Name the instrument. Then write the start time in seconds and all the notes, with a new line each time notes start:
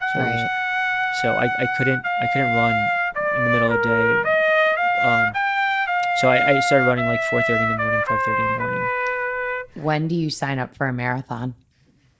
trumpet
0.00 F#5
2.03 F5
3.14 D5
3.70 A#4
4.24 D#5
4.76 F5
5.34 G5
5.87 F5
6.96 E5
7.78 D5
8.07 C5
8.59 B4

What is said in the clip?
So it was- right. so I, I couldn't I couldn't run in the middle of the day. Um, so I, I started running like four thirty in the morning, five thirty in the morning. When do you sign up for a marathon?